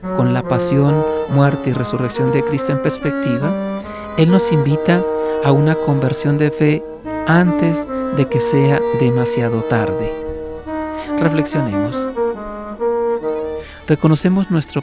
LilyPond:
\new Staff \with { instrumentName = "bassoon" } { \time 4/4 \tempo 4 = 141 fis4 f4 dis4 cis4 | gis4 ais4 c'4 cis'4 | g4 gis4 ais4 dis4~ | dis1~ |
dis8 dis'4 d'4 c'4 ais8~ | ais2~ ais8 dis4.~ | dis4 dis'4 d'4 dis'8 d'8 | c'8 ais8 gis4 ais4 dis4 | }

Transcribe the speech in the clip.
con la pasión, muerte y resurrección de Cristo en perspectiva, Él nos invita a una conversión de fe antes de que sea demasiado tarde. Reflexionemos. Reconocemos nuestro